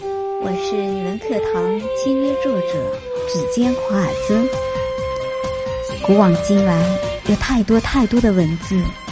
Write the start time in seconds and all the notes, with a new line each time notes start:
0.00 G4
1.21 A4
1.81 C5
3.01 B4
3.61 C5
6.00 D5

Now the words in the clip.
我是女人课堂签约作者指尖华尔兹。古往今来，有太多太多的文字，